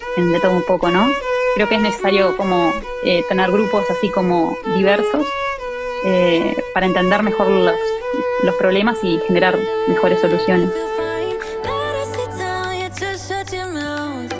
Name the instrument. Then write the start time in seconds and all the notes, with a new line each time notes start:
violin
0.00 B4
0.82 C#5
1.20 B4
1.58 A#4
1.99 F#4
2.41 C#5
2.82 B4
4.62 A4
4.81 G#4
5.19 C#5
5.58 B4
6.81 C#5
7.23 A4
8.00 B4
8.81 A4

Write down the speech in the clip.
en de todo un poco, ¿no? Creo que es necesario como eh, tener grupos así como diversos eh, para entender mejor los, los problemas y generar mejores soluciones.